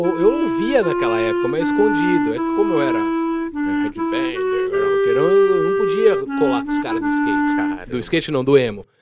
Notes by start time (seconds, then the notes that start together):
0.00 E4
0.79 F4
1.56 D4
2.34 E4
3.51 D4
3.95 E4
4.32 F#4
4.70 G4
6.24 C#4
6.64 D4
6.86 E4
7.00 D4